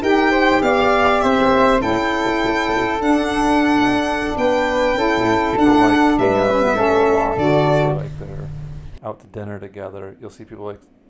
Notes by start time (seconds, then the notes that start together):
0.00 D#4 G4 A#4 G5
0.31 C5
0.62 B3 D5 F5
1.20 C4 C5 E5
1.78 C#4 E4 A4 G5
3.00 D4 F#5
4.36 B3 B4 G5
4.94 C#4 E4 A4
5.56 D4 F#5
6.17 G3 B4 E5
6.48 C#4
6.61 B3
6.75 A3 C#4 A4
7.36 D3 F#4 D5